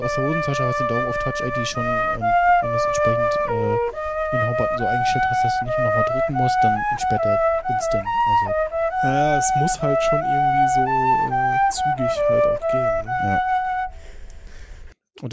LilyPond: \new Staff \with { instrumentName = "flute" } { \time 4/4 \tempo 4 = 138 d''1 | dis''4 f''4 d''2 | ais'4 dis''2 fis''4~ | fis''4 dis''4 e''8 fis''4 gis''8 |
fis''8 e''4 fis''8 e''8 ais''4 dis''8 | e''8 fis''2 e''4 fis''8~ | fis''4 a''4 g''4 fis''8 e''8 | d''4 e''4 fis''2 | }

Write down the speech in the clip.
aus der Hosentasche, hast den Daumen auf Touch-ID schon und wenn du es entsprechend äh, den Homebutton so eingestellt hast, dass du nicht nochmal drücken musst, dann entsperrt der instant. Also, Ja, es muss halt schon irgendwie so äh, zügig halt auch gehen. Ne? ja. Und